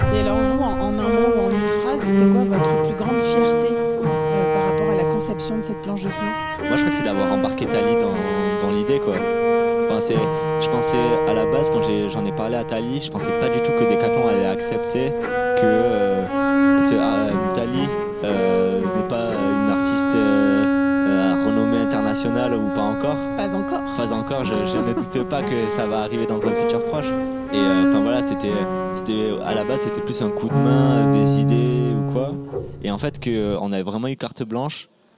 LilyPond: \new Staff \with { instrumentName = "double bass" } { \time 4/4 \tempo 4 = 59 c'4 ais8 gis8 g8 dis8 ais4 | dis2 dis'8 d'8 c'8 ais8 | gis4 ais4 dis2~ | dis4 ais2 b4 |
cis'4 fis8 gis8 ais8 fis8 cis'4~ | cis'1 | fis4 gis4 ais8 c'8 cis'4 | fis4 gis4 cis2 | }